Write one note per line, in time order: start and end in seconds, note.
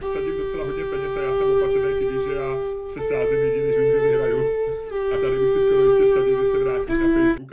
0.01 2.96 G4
2.97 4.90 A4
4.90 6.87 G4
6.88 7.37 E4